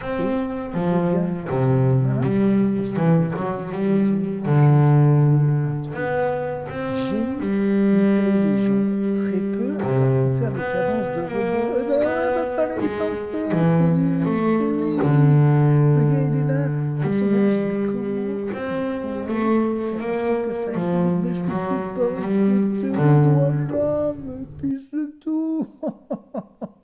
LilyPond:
\new Staff \with { instrumentName = "double bass" } { \time 4/4 \tempo 4 = 81 c'4 f4 c4 g4 | e8 fis8 g4 d2 | b4 c'4 g2~ | g4~ g16 c4 b4 ais8.~ |
ais16 b4 gis4 e4 a8.~ | a16 d2~ d8. g4~ | g4 c'4 a4 ais4 | f4 fis4 g4 d4 | }